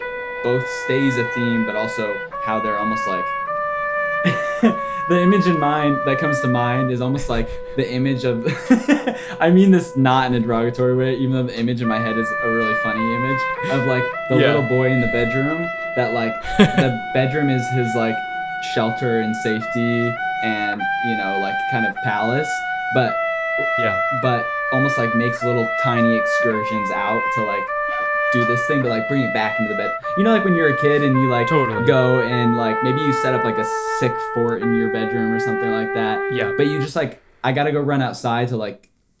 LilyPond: \new Staff \with { instrumentName = "trumpet" } { \time 4/4 \tempo 4 = 52 b'2 cis''4 d''4 | cis''4 d''4 b'2~ | b'2~ b'16 d''4 c''8 b'16~ | b'16 e''2 fis''4.~ fis''16~ |
fis''4 e''8 fis''8 g''4 fis''4 | e''4 d''4 e''8 d''8 c''4 | d''4 e''4 d''4 c''8 ais'8 | a'2 g'2 | }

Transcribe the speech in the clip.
both stays a theme, but also how they're almost like the image in mind that comes to mind is almost like the image of. I mean this not in a derogatory way, even though the image in my head is a really funny image of like the Yeah. little boy in the bedroom. That like the bedroom is his like shelter and safety and you know like kind of palace, but yeah. but almost like makes little tiny excursions out to like do this thing, but like bring it back into the bed. You know, like when you're a kid and you like Totally. go and like maybe you set up like a sick fort in your bedroom or something like that. Yeah. But you just like I gotta go run outside to like